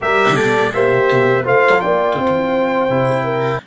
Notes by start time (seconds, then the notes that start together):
0.00 G3 G4 A#4 E5
0.35 A4 D5
0.72 A#3 G4 C5 E5
1.44 A3 F4 C5 F5
1.80 A#3 D5 G5
2.17 C4 C5
2.89 C3 E4
3.23 A#4